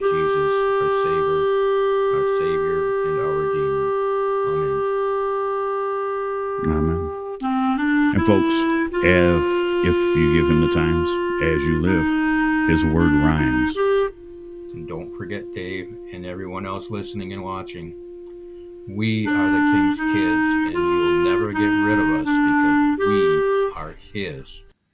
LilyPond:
\new Staff \with { instrumentName = "clarinet" } { \time 4/4 \tempo 4 = 81 g'1~ | g'1~ | g'2 c'8 d'8 e'4 | f'1 |
dis'4. d'8 dis'8 g'8 f'4~ | f'1~ | f'2 d'4 dis'4 | f'4 dis'4 d'4 g'4 | }